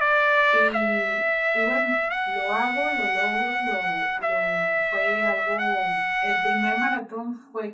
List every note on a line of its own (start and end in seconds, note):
0.00 0.70 D5
0.73 2.10 E5
2.10 4.19 F#5
4.21 5.58 E5
5.58 6.98 F#5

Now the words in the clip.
Y, y bueno, lo hago, lo logro, lo, lo fue algo, el primer maratón fue